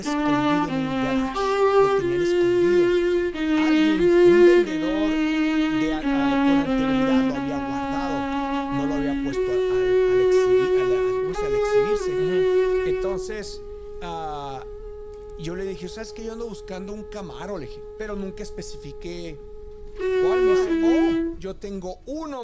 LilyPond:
\new Staff \with { instrumentName = "viola" } { \time 4/4 \tempo 4 = 90 d'4 c'4 g'4 f'4~ | f'4 dis'4 f'4 dis'4~ | dis'4 cis'4 c'4 cis'4~ | cis'2 fis'2~ |
fis'4 gis'4 fis'2 | gis'1~ | gis'1~ | gis'2 fis'4 e'4 | }